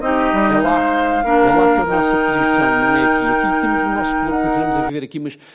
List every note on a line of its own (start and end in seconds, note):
0.00 0.31 C4
0.00 1.24 D#4
0.00 0.63 G4
0.00 0.61 D#5
0.33 0.63 G3
0.62 1.23 G#3
0.62 1.24 C5
0.62 1.85 F5
1.23 1.85 A#3
1.23 1.85 D4
1.23 4.89 A#4
1.85 4.30 D#3
1.85 4.89 D#4
1.85 4.30 G5
4.30 4.89 D#4
4.30 4.89 F#5